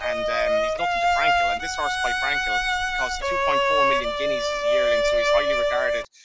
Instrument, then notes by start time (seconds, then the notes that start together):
violin
0.00 D#5
0.78 F5
1.59 F#5
3.21 C#5
4.01 D5